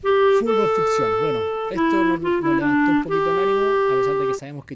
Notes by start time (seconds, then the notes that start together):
0.03 G4
0.43 A4
1.74 E4
2.22 F4
2.41 E4
2.60 D4
3.08 G4